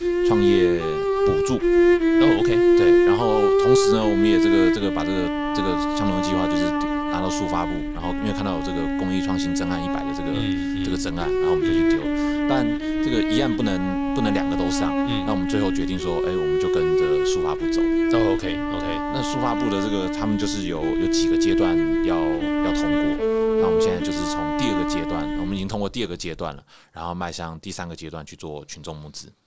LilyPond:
\new Staff \with { instrumentName = "viola" } { \time 4/4 \tempo 4 = 75 f'4 g'4 f'8 e'8 f'4 | g'4 e'4 d'2~ | d'2 cis'2~ | cis'2 fis'8 e'8 d'4 |
dis'4 cis'2. | fis'2 e'4 d'4~ | d'2 e'2 | d'4 a4 d'2 | }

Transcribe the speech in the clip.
创业补助，哦，OK，对，然后同时呢，我们也这个这个把这个这个相同的计划就是丢拿到速发部，然后因为看到有这个公益创新真案一百的这个、嗯嗯这个真案，然后我们就去丢，但这个一案不能不能两个都上，嗯那我们最后决定说，哎，我们就跟着速发部走。哦，OK，OK，那速发部的这个他们就是有有几个阶段要要通过，那我们现在就是从第二个阶段，我们已经通过第二个阶段了，然后迈向第三个阶段去做群众募资。